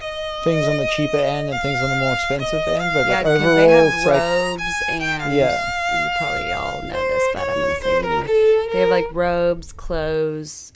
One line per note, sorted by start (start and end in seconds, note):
0.00 1.51 D#5
1.51 2.38 F5
2.39 2.79 D#5
2.79 3.23 F5
3.25 3.68 F#5
3.68 4.11 G#5
4.13 4.57 A#5
4.58 5.00 G#5
5.00 5.19 G5
5.19 6.92 F5
6.92 7.35 C5
7.37 7.80 C#5
7.81 8.02 C5
8.02 8.24 A#4
8.27 8.68 A4
8.68 9.11 A#4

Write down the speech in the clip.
things on the cheaper end and things on the more expensive end, but yeah, like overall they have it's like robes and Yeah. you probably all know this, but I'm gonna say it anyways. They have like robes, clothes.